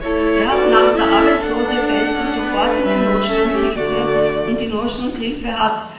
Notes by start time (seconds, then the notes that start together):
0.00 A3 E4 A4 C#5
0.50 B3 F#4 D5
0.94 C#4 E4 E5
1.43 D4 F#5
2.14 C#4
2.36 B3 B4
2.60 A3
2.84 G3 E5
3.27 A3 C#4 A4
3.53 G4
3.75 D3 A3 F#4 D5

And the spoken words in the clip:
Ja, nach der Arbeitslose fällst du sofort in die Notstandshilfe und die Notstandshilfe hat